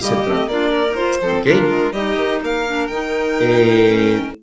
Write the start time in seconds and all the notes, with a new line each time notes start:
0.00 G3 A#3 G4 D#5
0.25 A3 C4
0.47 A#3 D4 F4 D5
0.70 A#4
0.90 D#4 F4 C5
0.97 F4
1.21 F3 C4 A4
1.45 A#3 D4 F4 A#4
1.69 G#3
1.92 G3 D#4 G4 D#5
2.16 D#3
2.42 A#3 A#4 F5
2.66 D4
2.87 D#3 D#4 G5
3.85 C#4